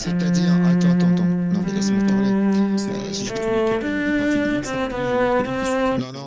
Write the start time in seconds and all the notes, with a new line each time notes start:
0.04 F3
1.63 G3
3.28 A3
3.81 D4
4.64 C4
4.90 B3
5.45 C4